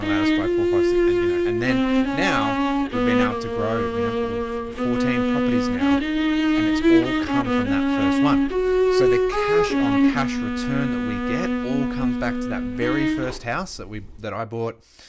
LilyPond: \new Staff \with { instrumentName = "viola" } { \time 4/4 \tempo 4 = 145 dis'4 f'2. | c'4 cis'2 b4 | ais2.~ ais8 b8~ | b2 cis'8 dis'4.~ |
dis'8 e'8 dis'8 cis'8 b8 cis'4.~ | cis'8 fis'2 gis'4 cis'8~ | cis'8 b2.~ b8~ | b2. dis'4 | }